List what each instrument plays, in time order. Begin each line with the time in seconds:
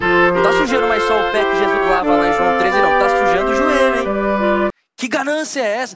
0.00 bassoon F3, clarinet F4, oboe A4, flute C5
0.32 clarinet G4, oboe A#4
0.66 bassoon F4, clarinet A4, oboe C5, flute F5
1.33 bassoon E4, clarinet G4, flute G5
1.68 oboe C#5
2.01 bassoon D4, clarinet A4, oboe D5, flute F5
2.36 bassoon C4
2.68 bassoon B3, clarinet G4, flute G5
3.03 flute F5
3.37 bassoon C4, oboe C5, flute E5
4.04 bassoon G3, oboe B4, flute D5
4.38 clarinet F4